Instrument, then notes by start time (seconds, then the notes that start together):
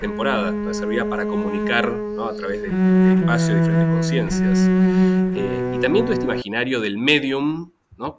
cello
0.01 G#3
2.70 F#3
3.20 E3
4.30 F#3
5.36 B2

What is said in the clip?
temporada, donde servía para comunicar a través del, espacio diferentes conciencias. Eh, y también todo este imaginario del medium, ¿no?